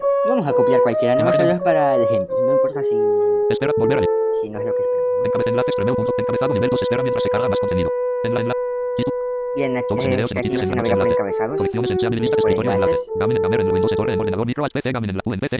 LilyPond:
\new Staff \with { instrumentName = "horn" } { \time 4/4 \tempo 4 = 133 cis''4 b'4 dis''4. cis''8~ | cis''4 c''4 gis'2 | a'2 b'2~ | b'1~ |
b'1~ | b'2. fis'4 | b'4 a'8 g'8 fis'4 a'4 | b'4 a'2. | }